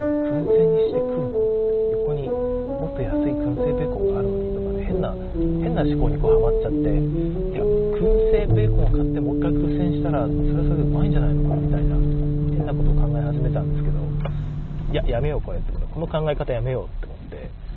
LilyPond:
\new Staff \with { instrumentName = "tuba" } { \time 4/4 \tempo 4 = 135 d'4 a4 b4 a4~ | a4 b4 cis'4 d'4 | b4 g2 fis4 | e4 d4 a4 d4 |
e8 fis8 gis4 a4 a,4 | d1~ | d1~ | d1 | }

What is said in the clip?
燻製にしてくるの？横にもっと安い燻製ベーコンがあるのにとかね変な変な思考にこうハマっちゃっていや燻製ベーコンを買ってもう一回燻製したらそれはそれでうまいんじゃないのかみたいな変なことを考え始めたんですけどいややめようこれってこの考え方やめようって思って